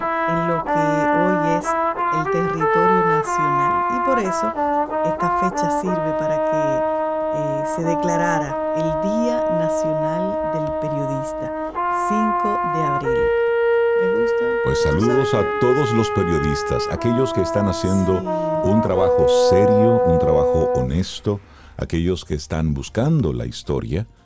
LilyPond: \new Staff \with { instrumentName = "trombone" } { \time 4/4 \tempo 4 = 92 e'4 d'4. e'8 f'8 g'8 | a'4 f'4. e'8 d'8 dis'8 | f'8 d'8 dis'2. | d'4 dis'2.~ |
dis'2 f'2 | ais'2. gis'4~ | gis'2 e'2 | dis'4 b2. | }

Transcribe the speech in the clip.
en lo que hoy es el territorio nacional. Y por eso esta fecha sirve para que eh, se declarara el Día Nacional del Periodista, 5 de abril. Me gusta. Pues saludos a todos los periodistas, aquellos que están haciendo un trabajo serio, un trabajo honesto, aquellos que están buscando la historia,